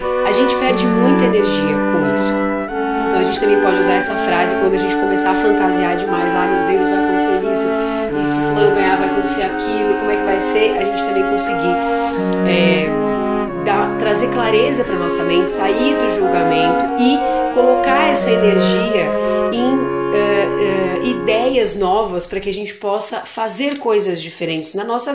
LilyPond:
<<
  \new Staff \with { instrumentName = "flute" } { \time 4/4 \tempo 4 = 89 d''2. e''4 | fis''4 g''2 fis''4~ | fis''4 g''4 fis''4 e''4 | fis''1 |
f''2 dis''2 | cis''2. dis''4 | f''4 fis''4 f''4 dis''4~ | dis''4 cis''2. | }
  \new Staff \with { instrumentName = "horn" } { \time 4/4 b'4 a'4 b'2 | a'4 g'4 a'2~ | a'1~ | a'2 gis'2~ |
gis'4 ais'2 gis'8 fis'8 | f'2 gis'2~ | gis'4 ais'8 c''8 cis''4. c''16 ais'16 | c''4 gis'2. | }
  \new Staff \with { instrumentName = "clarinet" } { \time 4/4 fis'4. e'8 d'2 | cis'4 d'4 a4 d'4~ | d'4 e'4 d'4 cis'4 | d'2 dis'2 |
cis'2. c'4 | gis2 f'4 dis'4 | cis'4. dis'8 f'4 ais'4 | gis'8 fis'8 f'2. | }
  \new Staff \with { instrumentName = "cello" } { \time 4/4 b4 fis4 g2 | a4 b4 cis'4 d'4~ | d'4 cis'4 d'4 a4 | d4 cis'4 c'2 |
cis'4 ais4 fis4 gis4 | cis2 cis'4 c'4 | b4 ais4. gis8 fis4 | gis4 cis2. | }
>>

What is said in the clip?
a gente perde muita energia com isso. Então a gente também pode usar essa frase quando a gente começar a fantasiar demais, ai ah, meu Deus, vai acontecer isso, e se fulano ganhar vai acontecer aquilo, e como é que vai ser, a gente também conseguir é, trazer clareza para nossa mente, sair do julgamento e colocar essa energia em uh, uh, ideias novas para que a gente possa fazer coisas diferentes na nossa